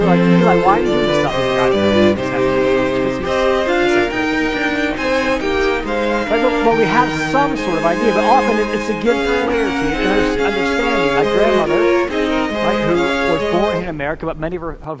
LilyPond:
<<
  \new Staff \with { instrumentName = "violin" } { \time 4/4 \tempo 4 = 139 c''2 d''4 dis''4 | d''4 c''2~ c''8 dis''8~ | dis''8 f''4 g''2 gis''8~ | gis''8 g''4 f''2 g''8~ |
g''4. gis''2~ gis''8~ | gis''4 f''4 fis''2 | f''2 dis''4 cis''4 | dis''2 f''4 dis''4 | }
  \new Staff \with { instrumentName = "violin" } { \time 4/4 a'2~ a'8 b'8 c''4 | b'4 g'2~ g'8 c''8~ | c''4 ais'2~ ais'8 c''8~ | c''8 g'4 c''4 ais'4.~ |
ais'4. c''2~ c''8~ | c''4 gis'4 ais'4 gis'4~ | gis'4 cis''4 c''4 ais'4 | gis'8 ais'8 c''4 cis''4. c''8 | }
  \new Staff \with { instrumentName = "viola" } { \time 4/4 c'4 f'2 g'4~ | g'8 f'8 dis'2~ dis'8 g'8~ | g'8 f'4 dis'2~ dis'8~ | dis'2~ dis'8 d'4 dis'8~ |
dis'1~ | dis'4 cis'2 dis'4 | cis'4 gis'4. fis'8 f'4 | dis'4 gis'2. | }
  \new Staff \with { instrumentName = "cello" } { \time 4/4 f4. dis8 d4 c4 | g,4 c2~ c8 c'8~ | c'8 d'4 dis'4 d'4 c'8~ | c'8 ais4 gis4 ais4 dis8~ |
dis4. gis2~ gis8~ | gis4 cis'8 b8 ais4 c'4 | cis'2 gis4 ais4 | c'4 gis4 cis'4 gis4 | }
>>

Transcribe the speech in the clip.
were like, Eli, why are you doing this stuff? He's like, I don't know. We just have to do it. It's because he's in second grade, doesn't care much about those sort of things. Right? But, but we have some sort of idea, but often it's to give clarity and understanding. My grandmother, right, who was born here in America, but many of her, of